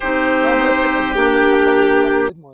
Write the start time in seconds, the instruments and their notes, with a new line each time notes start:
0.00 bassoon C4, clarinet D#4, oboe G4, violin C5
1.13 bassoon A#3, clarinet D4, violin G4